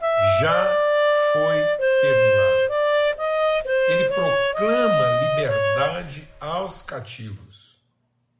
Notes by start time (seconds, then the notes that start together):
0.00 E5
0.48 D5
1.79 C5
2.68 D5
3.17 D#5
3.64 C5
4.09 C#5
4.54 D#5
5.47 C#5